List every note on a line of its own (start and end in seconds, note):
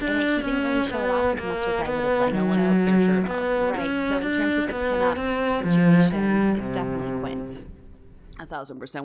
0.00 0.41 D4
0.41 0.88 C#4
0.90 1.37 B3
1.38 1.85 A#3
1.85 2.31 B3
2.31 3.26 F#3
3.26 3.74 B3
3.77 4.21 C#4
4.21 4.69 D4
4.71 5.16 B3
5.16 5.63 C4
5.63 6.10 F3
6.11 6.58 G3
6.59 7.53 C3